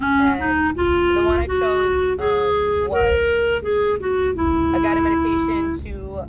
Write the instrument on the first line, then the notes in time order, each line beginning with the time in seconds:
clarinet
0.00 C#4
0.38 D#4
0.74 F4
1.45 F#4
2.17 G#4
2.91 A#4
3.62 G#4
3.99 F#4
4.34 E4